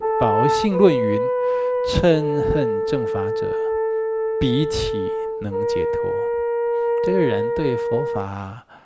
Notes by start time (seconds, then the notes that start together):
0.01 A4
0.71 B4
2.10 A4
5.50 A#4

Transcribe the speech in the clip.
宝性论云：嗔恨正法者，彼岂能解脱？这个人对佛法、